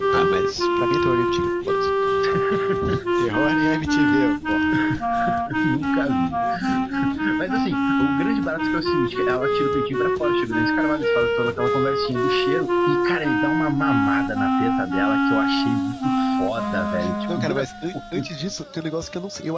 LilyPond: \new Staff \with { instrumentName = "clarinet" } { \time 4/4 \tempo 4 = 109 g'4 f'2 g'4~ | g'4. f'8 dis'4 d'4 | dis'4 ais4 dis'8 cis'8 c'8 ais8 | c'8 cis'8 dis'8 c'8 cis'4. dis'8 |
f'8 fis'8 gis'4 fis'8 f'8 dis'4 | ais'4 gis'4 fis'4 f'4 | dis'4 cis'4 c'4 cis'4~ | cis'4 c'4 gis2 | }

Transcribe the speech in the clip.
Ah, mas pra mim é terror MTV, foda-se. terror em MTV, porra. Nunca vi. Mas assim, o grande barato que é o seguinte, ela tira o peitinho pra fora, chega o Denis Carvalho, falam toda aquela conversinha do cheiro, e cara, ele dá uma mamada na teta dela que eu achei muito foda, velho. Tipo, Não, cara, mas an- antes disso, tem um negócio que eu não sei, eu